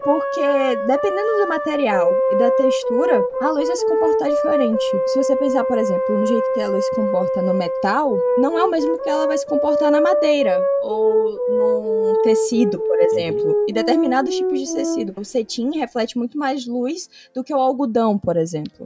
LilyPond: \new Staff \with { instrumentName = "horn" } { \time 4/4 \tempo 4 = 127 cis''2 d''2 | c''2 b'4 c''8 b'8 | a'4 d''4 c''2~ | c''1~ |
c''4 b'4 a'8 b'8 cis''4 | d''2 cis''4 a'4 | b'4 a'4. gis'8 a'4 | gis'4 e'4 fis'4 e'4 | }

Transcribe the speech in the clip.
Porque dependendo do material e da textura, a luz vai se comportar diferente. Se você pensar, por exemplo, no jeito que a luz se comporta no metal, não é o mesmo que ela vai se comportar na madeira ou num tecido, por uhum. exemplo. Uhum. E determinados tipos de tecido. O cetim reflete muito mais luz do que o algodão, por exemplo.